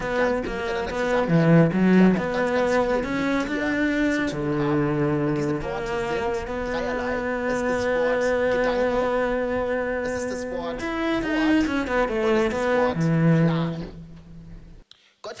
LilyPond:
\new Staff \with { instrumentName = "cello" } { \time 4/4 \tempo 4 = 139 b4 ais4 b4 e4 | fis4 b2 cis'4 | d'2 d2~ | d4 ais2 b4~ |
b1~ | b1~ | b4 e'4 dis'4 cis'8 b8 | a4 b4 e2 | }